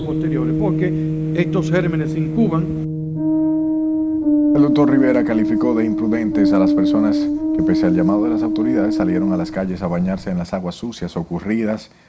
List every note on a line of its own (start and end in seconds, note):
0.00 3.15 D#3
3.15 4.20 D#4
4.21 5.25 D4
5.25 6.31 D#4
6.31 7.35 D4
7.35 9.46 D#4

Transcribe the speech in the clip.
posteriores, porque estos gérmenes se incuban. El doctor Rivera calificó de imprudentes a las personas que pese al llamado de las autoridades salieron a las calles a bañarse en las aguas sucias ocurridas